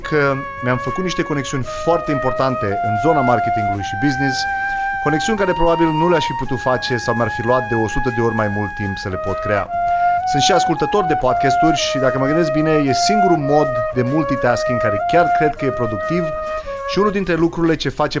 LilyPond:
\new Staff \with { instrumentName = "flute" } { \time 4/4 \tempo 4 = 112 cis''2. dis''4~ | dis''4 f''2 g''4~ | g''2 ais''2 | gis''1~ |
gis''4 dis''4 f''4 fis''4 | gis''8 fis''8 f''4 dis''2 | f''4 dis''4 cis''4 dis''4 | f''4 dis''2 cis''4 | }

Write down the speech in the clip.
că mi-am făcut niște conexiuni foarte importante în zona marketingului și business, conexiuni care probabil nu le-aș fi putut face sau mi-ar fi luat de 100 de ori mai mult timp să le pot crea. Sunt și ascultător de podcasturi și dacă mă gândesc bine, e singurul mod de multitasking care chiar cred că e productiv și unul dintre lucrurile ce face